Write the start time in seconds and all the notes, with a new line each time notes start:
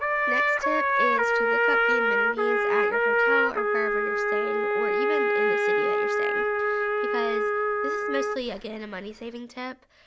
0.00 D5
0.61 C#5
1.18 A#4
2.37 G#4
2.91 A#4
3.55 G#4